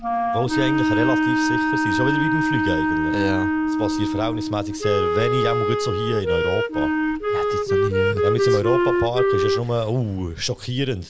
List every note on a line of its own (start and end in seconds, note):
0.00 0.45 A#3
0.45 4.77 D#4
4.79 6.23 G#4
6.23 6.69 A#4
6.69 7.17 D#4
7.19 7.66 G#4
7.66 7.90 G4
7.90 8.14 A#4
8.14 8.36 G#4
8.36 8.60 G4
8.61 9.09 F4
9.13 9.61 G4